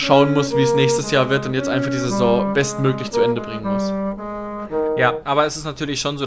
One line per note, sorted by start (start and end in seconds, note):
0.00 0.50 C#4
0.50 1.00 A#3
1.00 1.52 G#3
1.56 2.08 C#4
2.08 2.57 G3
2.57 3.09 G#3
3.12 3.34 A#3
3.34 3.60 G#3
3.63 4.15 G3
4.16 4.69 G#3
4.69 5.21 D#3